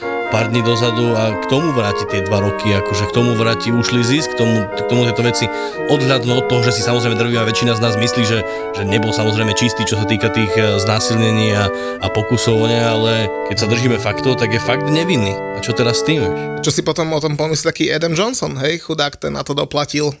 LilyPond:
<<
  \new Staff \with { instrumentName = "trumpet" } { \time 4/4 \tempo 4 = 115 f''4 ais'4. c''8 cis''4 | dis''8 cis''8 c''4 cis''4 ais'4 | dis''4 f''2 dis''4 | f''4 fis''4 cis''4 d''4 |
e''8 fis''16 g''16 fis''4 a''4 fis''4 | e''4 d''2 e''4 | fis''4 e''2 d''4~ | d''4 e''2 fis''4 | }
  \new Staff \with { instrumentName = "horn" } { \time 4/4 f'2~ f'8 a'8 ais'4~ | ais'4 gis'2 fis'4~ | fis'4 b'4 ais'8 gis'8 fis'4 | gis'4 fis'4 ais'4 b'4 |
a'2.~ a'8 d''8 | cis''4 b'2 a'4~ | a'4. b'8 a'8 g'8 fis'4 | b'2 a'2 | }
  \new Staff \with { instrumentName = "trombone" } { \time 4/4 cis'8 dis'8 f'4 dis'4 f'4 | dis'2 cis'2 | dis'2 d'4 ais4 | b4 cis'4 fis'2 |
e'4 d'4 e'4 d'8 a'8~ | a'8 g'8 fis'4 g'4 e'4 | d'2 cis'4 d'4~ | d'2 cis'4 a4 | }
  \new Staff \with { instrumentName = "tuba" } { \time 4/4 ais8 c'8 cis'8 dis'8 cis'8 c'8 ais8 gis8 | g4 gis8 fis8 f4 fis4 | b8 ais8 gis4 ais4 dis4 | gis4 ais4 fis4 b4 |
cis'4 d'4 cis'4 d'4 | a4 b2 cis'4 | d'4 a4 a,4 d4 | g2 a4 d4 | }
>>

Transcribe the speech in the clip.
pár dní dozadu a k tomu vráti tie dva roky, akože k tomu vráti ušli zisk, k tomu, k tomu tieto veci odhľadnú od toho, že si samozrejme drvivá väčšina z nás myslí, že, že nebol samozrejme čistý, čo sa týka tých eh, znásilnení a, a pokusov o ne, ale keď sa držíme faktov, tak je fakt nevinný. A čo teraz s tým, vieš? Čo si potom o tom pomyslí taký Adam Johnson, hej, chudák, ten na to doplatil.